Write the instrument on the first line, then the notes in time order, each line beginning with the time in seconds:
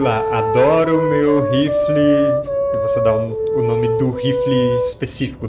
horn
0.00 A4
0.82 B4
1.24 C#5
1.66 D5
2.45 C#5
3.28 A4
4.12 B4